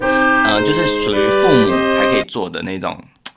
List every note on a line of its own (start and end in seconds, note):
0.00 0.56 C4
0.00 1.09 D#4
0.00 0.54 G4
0.00 1.12 C5
0.54 1.12 G#3
0.54 1.10 C5
1.11 1.67 G3
1.11 2.24 G4
1.11 1.67 B4
1.11 1.68 D5
1.67 2.23 C4
1.67 2.23 C5
1.67 2.24 D#5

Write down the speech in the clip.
呃，就是属于父母才可以做的那种